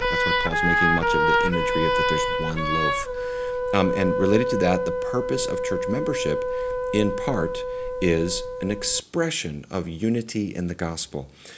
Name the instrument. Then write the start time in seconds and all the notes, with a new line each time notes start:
oboe
0.00 B4
0.51 G#4
1.01 A#4
1.51 B4
2.55 C#5
3.05 B4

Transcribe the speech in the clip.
That's why Paul's making much of the imagery of that there's one loaf. Um, and related to that, the purpose of church membership, in part, is an expression of unity in the gospel